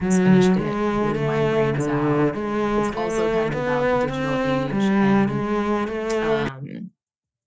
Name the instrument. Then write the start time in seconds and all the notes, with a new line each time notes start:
cello
0.00 F#3
0.57 G#3
1.15 A3
1.77 D3
2.34 G#3
2.93 A3
3.52 B3
4.08 C4
4.71 G3
5.28 G#3
5.87 A3